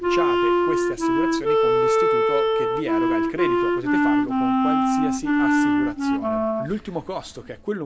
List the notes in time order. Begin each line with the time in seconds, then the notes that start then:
0.00 F4
0.97 E4
1.42 A4
2.84 E4
3.35 F4
3.82 D4
4.26 C4
5.22 D4
5.95 C#4
6.19 A3